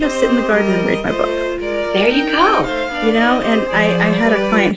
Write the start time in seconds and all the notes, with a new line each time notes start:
0.00 C4 G4 C5 D#5
0.51 G3 A#4
1.04 A3 F4 C5
1.59 G#3 A#4 D5
1.86 A#3
2.08 D#4 G5
2.39 C4 D#5
2.63 A3 C5 F5
2.88 B3 D4 D5
3.13 C4 D#4 D#5
3.40 G4 C5
3.67 F3 G#4 D5
4.19 G3 G4 B4
4.50 F4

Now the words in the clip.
go sit in the garden and read my book. There you go you know and i i had a client